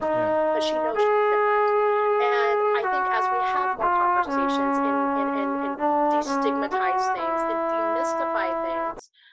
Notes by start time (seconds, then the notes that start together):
0.00 D#4
0.94 G#4
2.83 F#4
3.82 F4
4.26 C#4
5.78 D4
6.25 C#4
6.71 F#4
7.18 E4